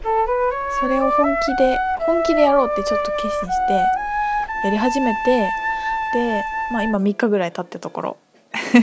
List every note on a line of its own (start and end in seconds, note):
0.04 0.26 A4
0.26 0.50 B4
0.50 1.00 C#5
1.00 1.23 D5
1.23 1.47 E5
1.47 1.97 F#5
1.98 2.46 E5
2.46 3.45 D5
3.46 3.95 F#5
3.95 4.45 G#5
4.47 6.95 A5